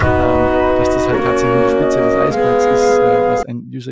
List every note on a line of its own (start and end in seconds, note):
0.00 1.12 B3
0.00 1.14 D#4
0.00 2.32 F#4
0.00 1.12 B4
1.12 2.30 A#3
1.12 2.31 C#4
1.12 1.70 C#5
1.77 2.30 D#5
2.30 3.43 G#3
2.30 3.43 B3
2.30 3.43 G#4
2.30 3.43 F5